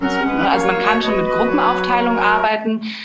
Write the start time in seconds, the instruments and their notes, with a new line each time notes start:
0.00 bassoon F#3, clarinet C#4, oboe A#4, flute F#5
0.24 bassoon G#3, oboe B4
0.48 bassoon A#3, oboe C#5, flute F5
0.75 clarinet F#4
1.00 bassoon B3, flute D#5
1.25 oboe B4
1.48 bassoon F#3, flute C#5
1.98 oboe A#4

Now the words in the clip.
und so. Ne? Also man kann schon mit Gruppenaufteilung arbeiten.